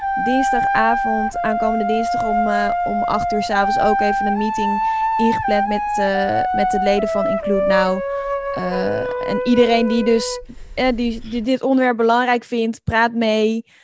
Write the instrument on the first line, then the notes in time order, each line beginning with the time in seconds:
flute
0.00 G5
1.32 F5
3.49 G5
4.34 A5
5.43 G5
5.64 G#5
6.11 F#5
6.97 E5
7.42 D5
7.83 C#5
8.70 B4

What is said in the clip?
dinsdagavond, aankomende dinsdag om, eh, om 8 uur s'avonds ook even een meeting ingepland met, eh, met de leden van Include Now. Eh, en iedereen die dus eh, die, die dit onderwerp belangrijk vindt, praat mee.